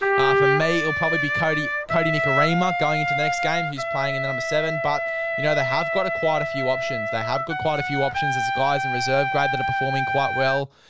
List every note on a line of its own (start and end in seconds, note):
0.01 0.60 G4
0.60 1.85 D5
1.88 2.47 E5
2.47 3.72 F5
3.77 7.49 E5
7.49 8.11 F#5
8.14 10.62 G5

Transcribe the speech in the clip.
Uh, for me, it'll probably be be Cody Kodi going into the next game, who's playing in the number seven. But you know they have got a, quite a few options. They have got quite a few options as guys in reserve grade that are performing quite well,